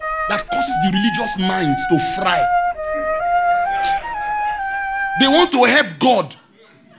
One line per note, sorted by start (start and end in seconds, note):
0.00 0.44 D#5
0.48 0.67 F5
0.67 0.90 F#5
0.91 1.37 G#5
1.40 2.28 F#5
2.28 2.74 F5
2.75 3.19 D#5
3.19 3.65 F5
3.65 3.99 G5
4.02 4.13 A#5
4.13 4.57 G#5
4.57 5.49 G5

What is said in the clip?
that causes the religious minds to fry. They want to help God.